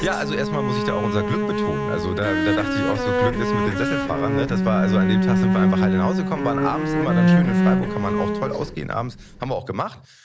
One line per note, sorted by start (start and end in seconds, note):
0.00 2.23 G#3
2.23 2.60 D#4
2.61 2.96 C#4
2.96 3.33 B3
3.34 3.72 G#3
3.72 4.09 C#4
4.10 4.48 C#3
4.49 6.35 F#3
6.35 6.71 C#3
6.71 7.07 D#3
7.07 7.44 F3
7.45 7.83 F#3
7.85 8.60 G#3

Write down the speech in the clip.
Ja, also erstmal muss ich da auch unser Glück betonen. Also da, da dachte ich auch, so Glück ist mit den Sesselfahrern. Ne? Das war also an dem Tag sind wir einfach heil nach Hause gekommen, waren abends immer dann schön in Freiburg, kann man auch toll ausgehen abends. Haben wir auch gemacht.